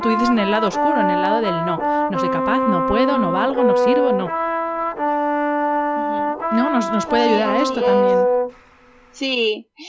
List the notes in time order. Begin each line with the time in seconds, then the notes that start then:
0.00 F4
0.36 E4
0.72 D4
1.42 E4
1.79 D4
2.12 C4
3.54 B3
4.25 E4
4.96 D4
6.40 E4
7.07 D4
7.42 C4
7.78 B3